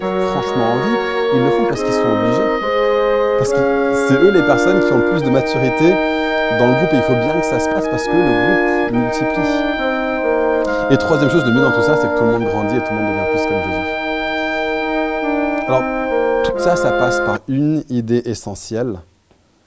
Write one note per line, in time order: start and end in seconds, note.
0.00 0.44 F#3
0.00 1.30 F#4
0.00 1.71 A#4
0.00 1.72 C#5
0.45 0.89 G#3
0.90 1.76 A#3
1.31 1.73 F4
1.73 2.60 C4
1.73 2.60 D#4
1.73 2.16 G#4
1.73 3.48 D#5
2.18 2.62 A#4
2.60 3.46 G#3
2.60 4.35 G#4
2.60 3.45 C5
3.45 4.33 C#4
3.45 4.32 C#5
3.45 5.20 F5
4.34 5.21 D4
4.34 5.21 F4
4.34 9.77 A#4
5.20 8.03 D#4
5.20 8.04 D#4
5.20 7.81 G5
7.83 8.92 G#5
8.03 8.91 D4
8.03 8.90 F4
8.91 9.34 D#4
8.91 11.51 D#4
8.91 10.66 G5
9.34 9.77 D4
9.77 10.20 C4
9.77 11.51 C5
10.22 10.65 A#3
10.65 11.52 G#3
10.65 12.39 F5
11.51 12.40 A#3
11.51 12.38 D4
11.51 15.64 A#4
12.39 14.79 D#3
12.39 16.53 D#4
12.39 16.52 G5
14.79 15.21 D#4
15.21 15.65 D4
15.65 16.09 C4
15.65 17.37 C5
16.09 16.52 A#3
16.53 17.37 G#3
16.53 17.37 F4
16.53 17.37 F5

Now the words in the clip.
franchement envie, ils le font parce qu'ils sont obligés. Parce que c'est eux les personnes qui ont le plus de maturité dans le groupe et il faut bien que ça se passe parce que le groupe multiplie. Et troisième chose, le mieux dans tout ça, c'est que tout le monde grandit et tout le monde devient plus comme Jésus. Alors, tout ça, ça passe par une idée essentielle.